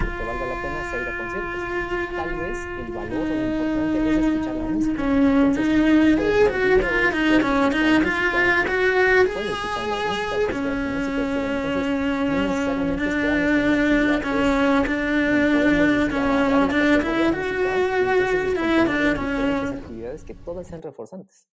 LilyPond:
\new Staff \with { instrumentName = "cello" } { \time 4/4 \tempo 4 = 97 f'1~ | f'4 dis'2. | cis'4 dis'4 gis'8 fis'8 f'8 dis'8 | cis'8 dis'8 f'4 fis'4 gis'4~ |
gis'4 cis'2.~ | cis'4 d'2 cis'4 | d'2 cis'4 d'8 e'8 | fis'2 e'8 d'8 cis'4 | }